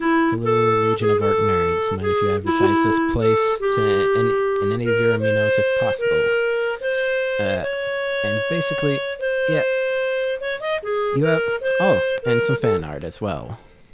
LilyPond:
\new Staff \with { instrumentName = "clarinet" } { \time 4/4 \tempo 4 = 150 e'4 a'4. gis'8 a'4~ | a'4 gis'4 e'2 | a'4 g'2. | ais'4 c''2 ais'4~ |
ais'4 c''2 cis''4~ | cis''2. c''4~ | c''2 cis''8 dis''8 gis'4 | ais'4 c''4. ais'4 a'8 | }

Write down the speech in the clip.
Hello, Legion of Art nerds. Mind if you advertise this place to any in any of your aminos if possible? Uh, and basically, yeah, you have. Oh, and some fan art as well.